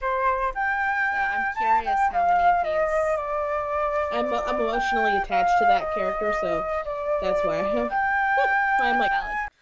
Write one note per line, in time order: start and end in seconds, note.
0.01 0.53 C5
0.54 1.55 G5
1.55 1.81 A5
1.85 2.11 G5
2.12 2.64 F5
2.64 3.16 D#5
3.16 4.72 D5
4.72 5.25 G5
5.30 5.79 F5
5.79 6.84 D#5
6.84 7.89 D5
7.89 9.21 G5
9.21 9.47 G#5